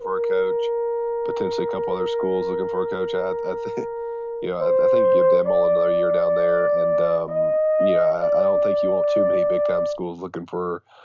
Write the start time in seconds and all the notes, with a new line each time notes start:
0.00 A#4
4.58 C5
5.44 D5
7.28 D#5
8.19 D5